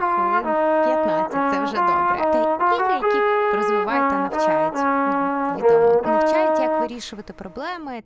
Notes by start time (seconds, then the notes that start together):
0.00 F4
0.43 D#4
1.31 C#4
1.74 F4
2.18 D#4
2.59 F4
2.78 F#4
3.01 G#4
3.88 C#4
4.32 D#4
4.72 C#4
5.60 A#3
6.04 D#4